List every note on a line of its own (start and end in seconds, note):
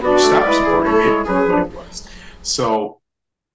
0.00 0.21 B3
0.00 0.44 D4
0.00 0.43 F#4
0.00 0.84 D5
0.21 0.42 A3
0.44 0.65 G#3
0.44 1.26 E4
0.44 0.62 B4
0.62 0.85 E3
0.62 0.83 G#4
0.84 1.04 A3
0.84 1.24 A4
0.84 1.25 C#5
1.04 1.25 G#3
1.24 1.46 F#3
1.24 1.47 C#4
1.24 1.65 G#4
1.24 1.68 B4
1.46 1.67 F3
1.46 1.68 D4